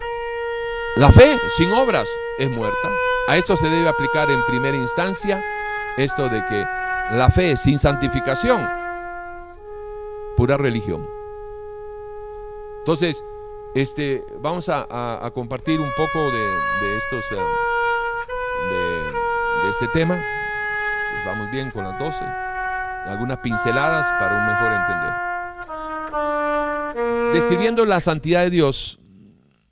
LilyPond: \new Staff \with { instrumentName = "oboe" } { \time 4/4 \tempo 4 = 69 ais'2. b'4 | ais'2 gis'4 fis'4~ | fis'4 f'2 gis'4~ | gis'1~ |
gis'2 cis''2 | ais'4 b'4 ais'4 gis'4~ | gis'4 fis'2 f'4~ | f'4. dis'8 d'4 ais4 | }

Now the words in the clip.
La fe sin obras es muerta. A eso se debe aplicar en primera instancia esto de que la fe sin santificación, pura religión. Entonces, este, vamos a, compartir un poco de, estos, eh, de, de, este tema. Vamos bien con las 12. Algunas pinceladas para un mejor entender. Describiendo la santidad de Dios